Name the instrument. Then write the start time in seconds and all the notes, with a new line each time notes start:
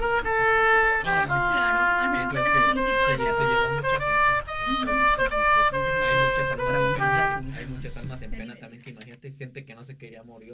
oboe
0.00 A#4
0.24 A4
1.05 G4
1.28 F4
2.35 D5
2.75 C5
3.18 A#4
3.83 C5
3.99 D5
4.47 D#5
4.86 D5
5.18 C5
5.30 D5
5.72 C5
6.57 B4
6.98 G4